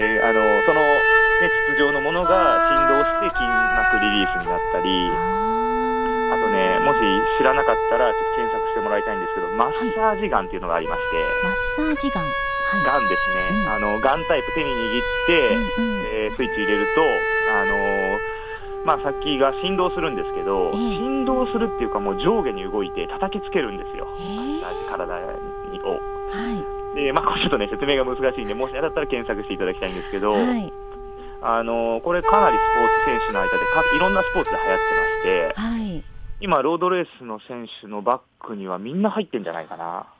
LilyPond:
\new Staff \with { instrumentName = "oboe" } { \time 4/4 \tempo 4 = 54 a'2 e'4 fis'4 | a'1~ | a'4.~ a'16 b'4 cis''4~ cis''16~ | cis''8. b'2 a'4~ a'16~ |
a'8. g'2.~ g'16~ | g'1~ | g'1~ | g'4 a'4 b'4 a'4 | }